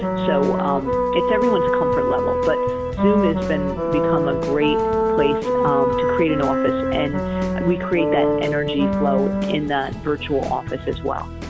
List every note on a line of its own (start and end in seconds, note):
0.00 0.83 F#3
0.83 2.92 B3
2.96 3.33 G3
3.33 3.74 F#3
3.74 4.58 E3
4.59 5.42 A3
5.42 6.25 B3
6.26 7.09 C4
7.11 7.93 F#3
7.93 8.77 D3
8.77 9.60 G3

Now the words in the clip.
So um, it's everyone's comfort level, but Zoom has been become a great place um, to create an office, and we create that energy flow in that virtual office as well.